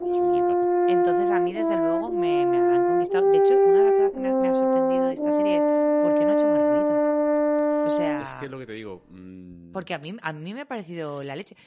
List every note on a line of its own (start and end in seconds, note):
0.00 1.53 F4
1.53 2.05 E4
2.06 3.08 F4
3.08 4.12 G4
4.13 5.16 C4
5.16 8.26 D4